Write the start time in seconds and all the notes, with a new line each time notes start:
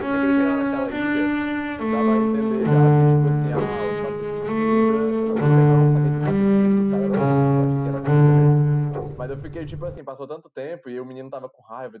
0.00 C#4
0.90 D4
1.79 A3
2.65 D3
3.59 G#3
4.48 A3
5.40 D3
6.25 G3
7.17 C#3
8.06 D3